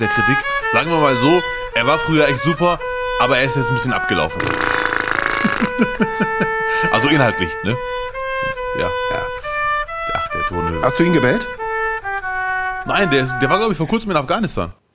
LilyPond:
\new Staff \with { instrumentName = "oboe" } { \time 4/4 \tempo 4 = 140 gis'4 cis''8 a'8 b'2 | ais'4 b'8 cis''8 dis''8 b'4. | ais'4 fis'4 b'2 | cis''4 b'4 a'2~ |
a'2 b'4 c''4 | b'2 d''4 e''4 | d''8 a'8 b'2 a'4 | g'8 fis'4. f'4 fis'4 | }